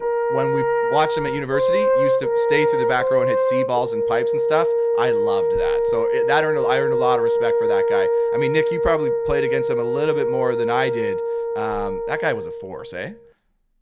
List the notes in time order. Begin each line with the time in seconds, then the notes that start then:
0.00 A#4
1.50 C5
2.22 A#4
2.97 C5
3.73 A#4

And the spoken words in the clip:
when we watched him at university, used to stay through the back row and hit C balls and pipes and stuff. I loved that. So it, that earned I earned a lot of respect for that guy. I mean, Nick, you probably played against him a little bit more than I did. Um, that guy was a force, eh?